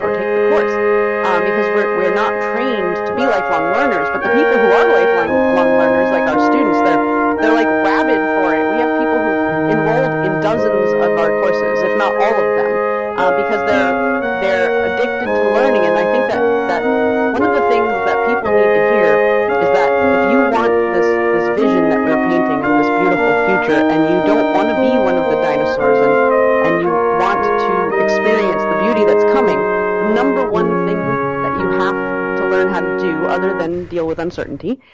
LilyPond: <<
  \new Staff \with { instrumentName = "trumpet" } { \time 4/4 \tempo 4 = 57 dis''2. f''4 | g''4 gis''4 f''4 g''4~ | g''2 dis''2~ | dis''8 f''4 fis''4 gis''4 fis''8~ |
fis''8 f''4 dis''4 f''4 d''8~ | d''8 dis''4 f''4 g''4.~ | g''8 f''8 dis''8 cis''4 dis''8 cis''8 c''8~ | c''4 cis''4 ais'2 | }
  \new Staff \with { instrumentName = "horn" } { \time 4/4 c''2. cis''4~ | cis''4 c''4 ais'2~ | ais'2 c''2~ | c''8 cis''2 c''4 ais'8~ |
ais'8 gis'8 ais'8 c''4 cis''4 f'8~ | f'8 dis'4 ais'2 c''8~ | c''4. ais'2 gis'8~ | gis'2 fis'2 | }
  \new Staff \with { instrumentName = "trombone" } { \time 4/4 gis'1 | ais'4 dis'4 f'4 dis'4~ | dis'2.~ dis'8 gis'8~ | gis'4. ais'4 dis'4 cis'8 |
dis'8 f'8 fis'8 gis'2 ais'8~ | ais'8 gis'8 fis'8 f'8 d'8 dis'4.~ | dis'8 c'4 f'4 dis'4.~ | dis'4 cis'2. | }
  \new Staff \with { instrumentName = "tuba" } { \time 4/4 gis2. cis'4 | ais4 c'4 d'4 dis'4~ | dis'4 dis4 gis2~ | gis8 cis'8 c'8 ais4 gis4 ais8 |
c'8 cis'4 gis4 cis'8 c'8 ais8~ | ais8 c'4 d'8 ais8 dis'8 d'8 c'8 | ais8 a4 ais8 gis8 g4 gis8 | fis4 f8 cis8 fis2 | }
>>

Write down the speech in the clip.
or take the course. Um, because we're we're not trained to be lifelong learners, but the people who are lifelong long learners, like our students, they're they're like rabid for it. We have people who've enrolled in dozens of our courses, if not all of them, uh, because they're they're addicted to learning. And I think that that one of the things that people need to hear is that if you want this this vision that we're painting of this beautiful future, and you don't want to be one of the dinosaurs, and and you want to experience the beauty that's coming, the number one thing that you have to learn how to do, other than deal with uncertainty,